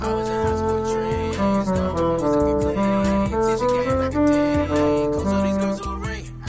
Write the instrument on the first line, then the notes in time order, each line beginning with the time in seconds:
bassoon
0.00 A3
1.36 G3
1.65 F#3
1.92 E3
2.19 D3
2.74 G3
3.30 A3
3.58 B3
3.84 C4
4.13 D4
4.67 D3
5.22 G3